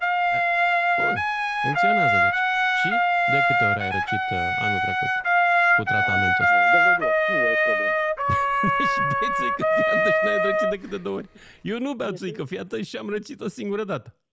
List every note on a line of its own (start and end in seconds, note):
0.00 1.16 F5
1.16 1.74 G#5
1.74 2.32 F5
2.32 2.90 F#5
2.90 3.78 F5
3.79 3.91 F#5
3.91 4.05 G#5
4.07 5.23 F#5
5.24 5.82 F5
5.85 6.41 F#5
6.41 6.99 F5
7.00 8.16 D#5
8.17 9.60 C#5
9.60 10.76 D#5